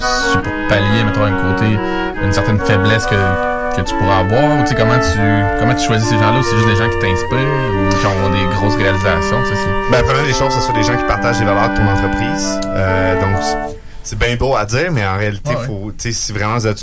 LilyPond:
<<
  \new Staff \with { instrumentName = "flute" } { \time 4/4 \tempo 4 = 140 dis''8 cis''8 b'2 ais'4 | fis'4 b'4 cis''4 d''4~ | d''4 a''4 fis''4 e''4 | f''2 a''4 ais''4~ |
ais''2. a''4~ | a''8 ais''2.~ ais''8 | a''4. g''2~ g''8~ | g''4 e''2 fis''4 | }
  \new Staff \with { instrumentName = "oboe" } { \time 4/4 fis'4 gis'2 fis'4 | ais'4 gis'4 fis'2~ | fis'4 a'2.~ | a'2 d''2~ |
d''4 c''4 d''4 dis''4 | d''1 | e''4 d''4 b'2~ | b'2 a'2 | }
  \new Staff \with { instrumentName = "clarinet" } { \time 4/4 b8 cis'8 dis'4 cis'2 | e'4 dis'4 cis'4 b4~ | b4 e'4 d'4 cis'4 | d'2 f'2~ |
f'4 g'2. | fis'4 g'2.~ | g'4 fis'4 d'2~ | d'2 cis'4 a4 | }
  \new Staff \with { instrumentName = "bassoon" } { \time 4/4 b8 ais8 gis8 fis8 e8 cis8 fis4~ | fis4 gis4 ais4 b4~ | b4 cis'4 d'4 a4 | d2 d'4 ais4~ |
ais4 dis'4 d'4 c'4 | d'4 g2 ais4 | c'4 d'4 g2~ | g2 a4 d4 | }
>>